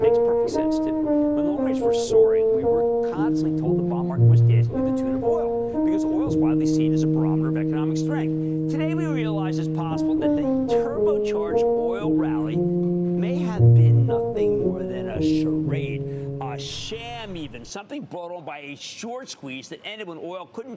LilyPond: \new Staff \with { instrumentName = "tuba" } { \time 4/4 \tempo 4 = 115 ais4 dis'4 d'4 c'8 ais8 | a4 ais4 dis4 f4 | ais,4 c'4 ais4 dis'4 | dis1~ |
dis2. dis'8 d'8 | c'8 ais8 gis4 ais4 dis4 | f2 ais,4 ais8 gis8 | fis4 dis4 cis2 | }